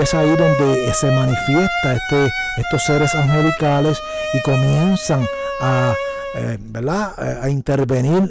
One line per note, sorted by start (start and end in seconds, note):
0.00 0.65 C#5
0.65 1.30 D#5
1.30 1.94 F5
1.94 2.59 F#5
2.62 3.27 F5
3.27 3.59 E5
3.60 5.20 D#5
5.20 6.51 C#5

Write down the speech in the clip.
es ahí donde se manifiesta este, estos seres angelicales y comienzan a, eh, ¿verdad? a intervenir,